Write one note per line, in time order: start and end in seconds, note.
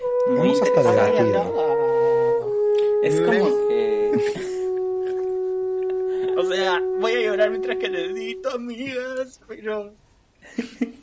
0.00 1.45 B4
1.45 2.41 A#4
2.41 4.35 G#4
4.36 8.47 F#4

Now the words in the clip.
Muy Vamos hasta debatir. Es Me- como que... O sea, voy a llorar mientras que le edito, amigas, pero...